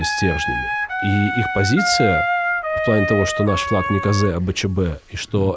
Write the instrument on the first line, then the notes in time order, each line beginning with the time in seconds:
trumpet
0.00 G#5
0.89 F#5
1.75 F5
2.62 D#5
3.46 C#5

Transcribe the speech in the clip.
стержнями. И их позиция в плане того, что наш флаг не КЗ, а БЧБ, и что